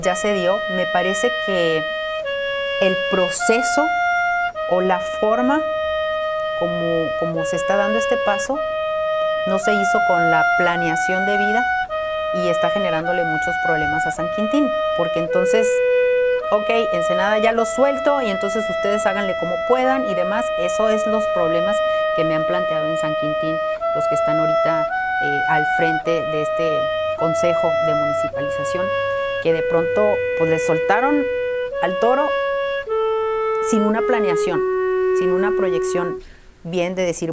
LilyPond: \new Staff \with { instrumentName = "clarinet" } { \time 4/4 \tempo 4 = 53 dis''2 cis''4 f''4 | dis''2~ dis''8 cis''4 dis''8~ | dis''8 f''4 fis''4 dis''4 fis''8~ | fis''8 dis''4 b'4 dis''4 e''8~ |
e''4. dis''2~ dis''8~ | dis''4 e''4 fis''4 dis''4 | e''4 cis''4 b'2 | cis''4 a'4 gis'8 fis'4. | }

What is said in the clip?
ya se dio. Me parece que el proceso o la forma como, como se está dando este paso, no se hizo con la planeación de vida y está generándole muchos problemas a San Quintín, porque entonces, ok, Ensenada ya lo suelto y entonces ustedes háganle como puedan y demás. Eso es los problemas que me han planteado en San Quintín los que están ahorita eh, al frente de este consejo de municipalización, que de pronto pues le soltaron al toro sin una planeación, sin una proyección bien de decir,